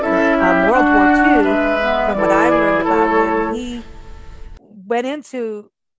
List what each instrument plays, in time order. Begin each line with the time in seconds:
0.00 bassoon C#4, clarinet E4, oboe A4, flute E5
0.38 oboe G4
0.72 clarinet D4, bassoon D4, oboe F#4, flute F#5
1.43 bassoon G#3, oboe B4, flute E5
1.80 clarinet B3
2.13 bassoon E3, clarinet E4, oboe A4, flute D5
2.50 oboe G#4
2.84 bassoon A3, oboe A4, flute C#5